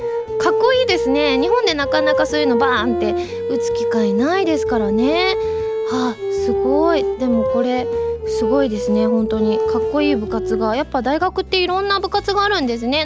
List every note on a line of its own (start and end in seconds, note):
0.00 0.25 A#4
0.26 0.74 A4
0.74 1.75 A#4
1.81 2.28 C5
2.28 2.77 A#4
2.77 3.27 F4
3.28 4.29 A#4
4.31 6.17 A4
6.17 7.18 G4
7.18 7.69 C5
7.70 8.19 A#4
8.19 8.70 A4
8.73 9.22 B4
9.22 9.96 A4
9.96 10.21 G4
10.23 10.73 F#4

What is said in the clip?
かっこいいですね。日本でなかなかそういうのバーンって打つ機会ないですからね。はあすごい。でもこれすごいですね本当に。かっこいい部活が。やっぱ大学っていろんな部活があるんですね。